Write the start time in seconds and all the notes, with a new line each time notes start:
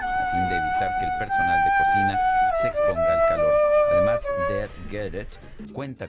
0.00 F#5
1.28 G5
2.11 F#5
2.51 E5
2.73 D5
2.94 E5
3.36 D5
4.23 C#5